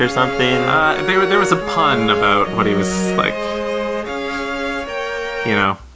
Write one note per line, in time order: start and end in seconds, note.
0.00 0.41 C#4
0.00 0.83 G#4
0.00 3.24 C#5
0.00 0.80 F5
0.41 0.81 C4
0.80 1.59 A#3
0.80 1.61 F#4
0.80 1.61 F#5
1.59 2.40 G#3
1.59 2.42 G#4
1.59 2.43 F5
2.43 3.26 F#3
2.43 3.23 A#4
2.43 4.05 D#5
3.23 4.07 G#3
3.23 4.85 G#4
3.23 4.04 C5
4.04 4.86 C#4
4.04 5.66 C#5
4.04 4.86 F5
4.86 5.66 A#3
4.86 5.66 A#4
4.86 5.66 G5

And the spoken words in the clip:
or something. Uh, there, there was a pun about what he was like. You know,